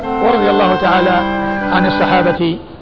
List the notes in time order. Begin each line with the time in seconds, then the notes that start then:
0.00 A3 C4 C5 F#5
0.38 D4
0.80 G3 E4 G5
1.59 D4 B4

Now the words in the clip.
ورضي الله تعالى عن الصحابة